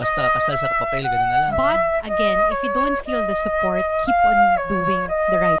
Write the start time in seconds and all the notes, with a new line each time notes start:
0.01 D#5
0.50 E5
1.02 F#5
1.51 E5
2.07 D#5
2.50 C#5
3.05 D#5
4.06 F5
4.56 C#5
5.08 D#5